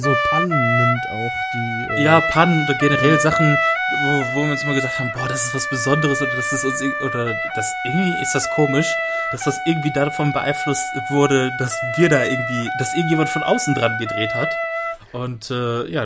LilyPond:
\new Staff \with { instrumentName = "trumpet" } { \time 4/4 \tempo 4 = 128 d''4 e''4 fis''2 | e''4 fis''4 d''4 e''4 | fis''4 e''2 d''4~ | d''2.~ d''8 e''8 |
fis''2 e''2 | fis''1~ | fis''4 e''2 fis''4~ | fis''2 e''2 | }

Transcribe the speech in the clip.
so Pannen nimmt auch, die. Äh, ja, Pannen oder generell Sachen, wo, wo wir uns mal gedacht haben, boah, das ist was Besonderes oder das ist uns, oder das, irgendwie ist das komisch, dass das irgendwie davon beeinflusst wurde, dass wir da irgendwie, dass irgendjemand von außen dran gedreht hat. Und äh, ja,